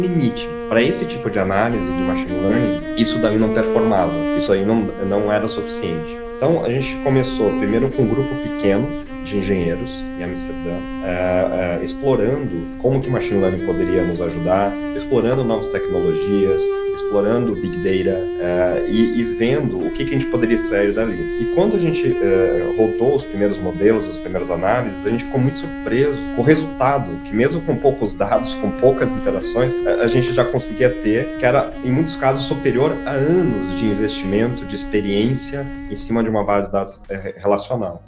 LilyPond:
\new Staff \with { instrumentName = "viola" } { \time 4/4 \tempo 4 = 53 ais4. c'8 d'8 dis'8 a8 d'8 | ais2 c'4 d'4 | c'2.~ c'8 f'8 | e'8 d'4 g'2 f'8~ |
f'4. e'4 f'4.~ | f'8 dis'4 cis'2~ cis'8~ | cis'4 c'4 f'4 dis'4 | cis'1 | }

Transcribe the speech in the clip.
limite. Para esse tipo de análise de machine learning, isso daí não performava, isso aí não, não era suficiente. Então, a gente começou primeiro com um grupo pequeno, de engenheiros em Amsterdã, é, é, explorando como que machine learning poderia nos ajudar, explorando novas tecnologias, explorando Big Data uh, e, e, vendo o que, que, a gente poderia extrair dali. E quando a gente uh, rodou os primeiros modelos, as primeiras análises, a gente ficou muito surpreso com o resultado, que mesmo com poucos dados, com poucas interações, a, a gente já conseguia ter, que era, em muitos casos, superior a anos de investimento, de experiência em cima de uma base de dados uh, relacional.